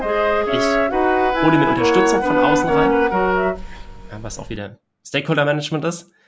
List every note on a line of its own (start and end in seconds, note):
0.00 0.46 G#3
0.00 0.88 G#4
0.00 0.44 C5
0.00 0.45 D#5
0.46 0.90 C#4
0.46 0.90 C#5
0.46 0.90 E5
0.88 1.33 D#4
0.88 1.32 F#4
0.88 1.76 B4
0.88 1.34 F#5
1.33 1.77 E4
1.33 2.21 E4
1.33 1.78 G#5
1.76 2.22 A#3
1.76 2.20 C#5
1.76 3.34 F#5
2.20 2.66 B3
2.20 2.65 D4
2.20 2.65 B4
2.65 3.11 A#3
2.65 3.09 C#4
2.65 2.89 C#5
2.90 3.10 B4
3.10 3.55 F#3
3.10 3.54 F#4
3.10 3.54 A#4
3.34 3.56 E5